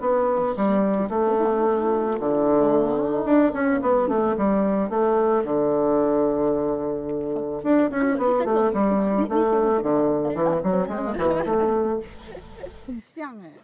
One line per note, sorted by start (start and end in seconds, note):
0.00 0.55 B3
0.56 1.09 G3
1.09 2.18 A3
2.19 3.25 D3
3.25 3.52 D4
3.53 3.80 C#4
3.81 4.08 B3
4.08 4.35 A3
4.37 4.89 G3
4.89 5.43 A3
5.43 7.62 D3
7.63 7.90 D4
7.90 8.17 C#4
8.17 8.44 B3
8.44 8.71 A3
8.73 9.27 G3
9.28 9.82 A3
9.82 10.34 D3
10.34 10.61 E3
10.63 10.87 F#3
10.87 11.14 G#3
11.18 11.44 E3
11.44 11.99 A3